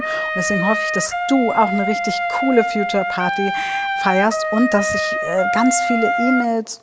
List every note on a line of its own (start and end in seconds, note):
0.00 1.07 D#5
1.11 3.19 F5
3.19 4.26 G5
4.30 5.37 D#5
5.37 6.44 F5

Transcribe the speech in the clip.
Und deswegen hoffe ich, dass du auch eine richtig coole Future Party feierst und dass ich äh, ganz viele E-Mails